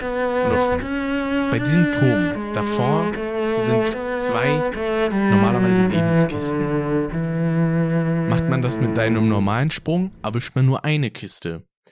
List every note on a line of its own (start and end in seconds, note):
0.00 0.79 B3
0.81 1.58 C#4
1.58 2.34 D4
2.34 3.13 G#3
3.15 3.93 A3
3.93 4.72 B3
4.74 5.11 A3
5.11 5.50 G3
5.50 5.90 F#3
5.92 6.30 E3
6.30 7.09 D3
7.12 8.64 E3
8.64 9.43 A2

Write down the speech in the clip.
Und auf, schon. bei diesem Turm davor sind zwei normalerweise Lebenskisten. Macht man das mit einem normalen Sprung, erwischt man nur eine Kiste.